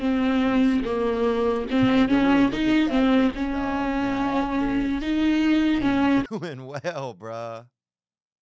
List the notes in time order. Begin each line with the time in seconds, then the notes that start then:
0.00 C4
0.84 A#3
1.70 C4
2.08 C#4
2.52 D#4
2.89 C4
3.35 C#4
5.02 D#4
5.81 C#4